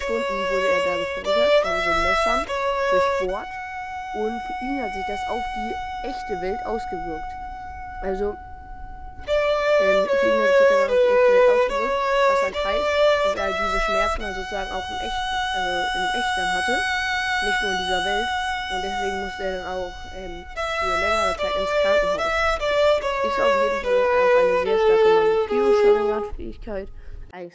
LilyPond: \new Staff \with { instrumentName = "violin" } { \time 4/4 \tempo 4 = 73 cis''4. d''8 e''4 cis''4 | fis''1~ | fis''2.~ fis''16 d''8.~ | d''16 cis''4 b'4 cis''4 d''8.~ |
d''16 e''4 fis''2~ fis''8.~ | fis''1~ | fis''4 e''4 d''4 e''8 d''8 | cis''4 b'4 a'4 gis'4 | }